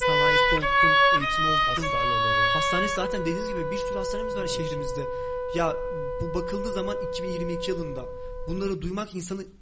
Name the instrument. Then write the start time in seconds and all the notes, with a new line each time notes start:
oboe
0.01 B4
0.61 C#5
1.20 D#5
1.81 C#5
2.99 B4